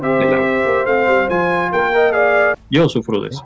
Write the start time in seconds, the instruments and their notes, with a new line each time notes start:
0.00 tuba C4, trombone G4, horn C5, trumpet E5
0.65 tuba A#3
0.85 tuba A3, trombone C4, trumpet F5
1.07 tuba G3
1.29 tuba F3, trombone F4, trumpet G#5
1.71 tuba A#3, horn A#4, trumpet G5
1.93 trombone A#4, horn D#5
2.12 trombone G#4, horn D5, trumpet F5